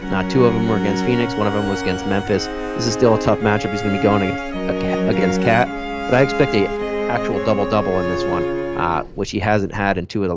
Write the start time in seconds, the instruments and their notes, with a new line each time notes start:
0.00 cello F#3, viola C#4, violin A#4 F#5
1.13 cello A#3
2.26 cello C4, viola D#4, violin G#4
3.37 viola C#4, cello C#4, violin F5
4.51 cello F#3, violin A#4 D#5
5.12 violin F5
5.38 violin F#5
5.63 cello G#3, violin G#4 F5
6.78 viola C4, violin D#5
7.34 violin C#5
7.91 cello C#3, viola F4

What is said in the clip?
Uh, two of them were against Phoenix. One of them was against Memphis. This is still a tough matchup. He's going to be going against, against KAT, but I expect a actual double double in this one, uh, which he hasn't had in two of the